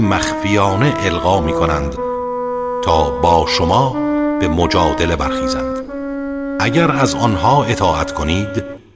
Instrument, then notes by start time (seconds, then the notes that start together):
bassoon
0.00 D#4
0.64 E4
1.29 E3
1.94 B3
3.91 D4
4.59 D#4
5.18 C4
5.87 C#4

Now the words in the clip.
مخفیانه القا می کنند تا با شما به مجادله برخیزند. اگر از آنها اطاعت کنید